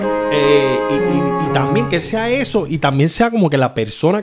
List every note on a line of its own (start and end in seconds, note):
0.00 0.97 G#3
0.00 0.97 D#4
0.00 1.95 G#4
0.00 0.98 C5
0.97 1.46 F3
0.97 1.96 C#4
0.97 1.95 C#5
1.48 1.96 C#3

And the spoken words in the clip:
Eh, y, y, también que él sea eso y también sea como que la persona